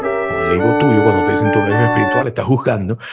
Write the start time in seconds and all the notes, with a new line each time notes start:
0.00 C#4 G4 A#4 E5
0.29 A4
0.56 D4 F#5
1.43 G5
1.69 F#4 D5 A5
1.99 C#5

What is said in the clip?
o el ego tuyo cuando te dicen tú no eres espiritual, estás juzgando.